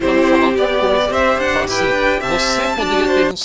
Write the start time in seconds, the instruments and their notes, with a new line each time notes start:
0.00 cello C4, viola E4, violin G4 C5
0.56 cello B3, viola G4, violin D5
1.10 cello C4, violin C5 E5
1.38 cello D4, violin F#5
1.67 cello E4, violin B4 G5
1.92 cello D4
2.20 cello C4, violin E5 A5
2.78 cello D4, viola F#4, violin D5
3.06 violin C5